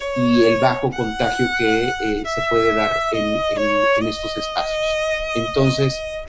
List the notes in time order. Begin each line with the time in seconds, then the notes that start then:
0.00 C#5
0.91 F#5
2.24 E5
3.13 D#5
3.56 C#5
4.01 D#5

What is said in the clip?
y el bajo contagio que eh, se puede dar en, estos espacios. Entonces,